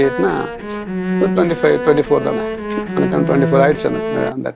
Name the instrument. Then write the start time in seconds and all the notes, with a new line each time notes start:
cello
0.00 B3
0.30 A#3
0.60 G#3
0.86 F#3
1.46 B3
2.04 A3
2.58 G#3
2.87 F#3
3.14 E3
3.75 A3